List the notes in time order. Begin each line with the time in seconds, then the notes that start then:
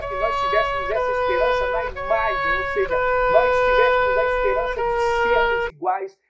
0.00 C#5
0.94 B4
1.95 C#5
2.89 B4
4.76 A#4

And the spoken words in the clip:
que nós tivéssemos essa esperança na imagem, ou seja, nós tivéssemos a esperança de sermos iguais